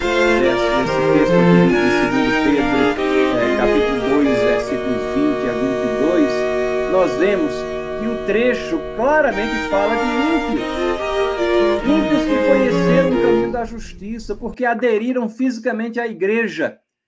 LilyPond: <<
  \new Staff \with { instrumentName = "violin" } { \time 4/4 \tempo 4 = 142 f''4 d''4 c''2 | gis''4 g''4 f''4 dis''4~ | dis''2 d''4 dis''4~ | dis''1~ |
dis''1~ | dis''2 g''4 f''4~ | f''4 dis''2 d''4 | dis''4 c''4 cis''4 ais'4 | }
  \new Staff \with { instrumentName = "violin" } { \time 4/4 c''4 ais'2 a'4 | ais'2~ ais'8 gis'8 g'4 | f'8 gis'4 g'8 gis'4 fis'4~ | fis'1~ |
fis'1~ | fis'2 ais'2~ | ais'4. a'8 ais'2~ | ais'4 gis'2. | }
  \new Staff \with { instrumentName = "viola" } { \time 4/4 f'2 g'4 f'4~ | f'4 dis'4 d'4 dis'4 | c'8 f8 ais2.~ | ais1~ |
ais1~ | ais2 dis'4 d'4~ | d'4 dis'8 f'8 g'4 f'4 | dis'2 cis'8 dis'8 f'4 | }
  \new Staff \with { instrumentName = "cello" } { \time 4/4 a4 ais4 dis4 f4 | d'4 dis'4 ais4 c'4 | gis4 ais4 ais,4 dis4~ | dis1~ |
dis1~ | dis2. ais4~ | ais4 c'4 ais4. gis8 | g8 dis8 gis8 g8 f4 cis4 | }
>>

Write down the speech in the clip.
verso, desse texto aqui de, de 2 Pedro, é, capítulo 2, versículos 20 a 22, nós vemos que o trecho claramente fala de ímpios Ímpios que conheceram o caminho da justiça, porque aderiram fisicamente à igreja,